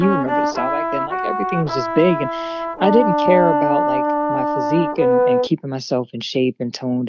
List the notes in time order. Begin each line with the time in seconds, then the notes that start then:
0.00 C#4
0.27 D4
0.55 E4
1.10 F#4
1.68 E4
2.77 D4
4.96 B3